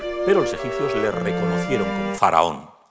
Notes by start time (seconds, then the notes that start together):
0.00 A#3 F4 D5
0.53 G4 C#5 E5
1.09 F3 A4 D5 F5
1.66 G3 A#4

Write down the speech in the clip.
Pero los egipcios le reconocieron como faraón,